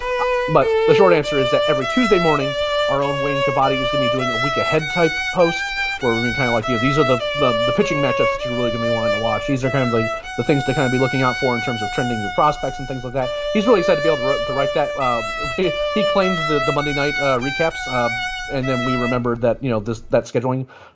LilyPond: \new Staff \with { instrumentName = "violin" } { \time 4/4 \tempo 4 = 100 b'4 a'4 d''4 e''4 | d''4 cis''4 d''4 e''4 | fis''4 g''4 fis''4 e''4 | d''4 cis''4 d''2 |
e''4 fis''2.~ | fis''2 d''2~ | d''4 e''4 d''4 e''4 | fis''4 g''8 fis''4. e''4 | }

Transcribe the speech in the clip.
uh, but the short answer is that every Tuesday morning our own Wayne Cavadi is going to be doing a week ahead type post where we're going to kind of like, you know, these are the, the, the pitching matchups that you're really going to be wanting to watch. These are kind of the, the things to kind of be looking out for in terms of trending new prospects and things like that. He's really excited to be able to, to write that. Uh, he, he claimed the, the Monday night uh, recaps. Uh, and then we remembered that you know this that scheduling